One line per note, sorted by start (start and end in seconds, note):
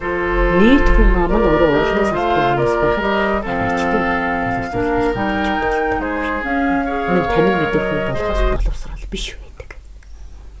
0.00 1.26 F3
0.00 1.69 F4
0.00 1.29 A4
0.00 1.25 C5
1.26 1.69 A#3
1.26 2.13 A#4
1.26 1.71 D5
1.69 1.93 A3
1.69 2.10 G4
1.69 2.15 D#5
1.93 2.15 G3
2.10 2.55 A3
2.10 2.96 F4
2.10 2.56 C5
2.10 2.57 F5
2.55 2.98 A#3
2.55 3.41 A#4
2.55 3.00 D5
2.99 3.44 G3
2.99 3.42 G4
2.99 3.43 D#5
3.41 4.72 F3
3.41 4.71 C4
3.41 4.70 A4
3.41 5.14 F5
4.71 5.15 A#3
4.71 5.14 D4
4.71 6.01 A#4
5.14 5.57 G3
5.14 6.42 D#4
5.14 6.00 G5
5.58 5.98 D#3
5.98 6.41 G#3
5.98 6.85 G#4
5.98 6.43 C5
6.42 6.85 C#4
6.42 7.06 C#4
6.42 7.72 F5
6.85 7.29 G#4
6.85 8.13 C#5
7.06 7.27 C4
7.27 7.48 A#3
7.27 8.14 A#4
7.52 7.71 G#3
7.71 8.14 F#3
7.71 8.56 D#5
8.13 8.56 G#3
8.13 8.35 G#4
8.13 8.56 C5
8.35 8.56 F#4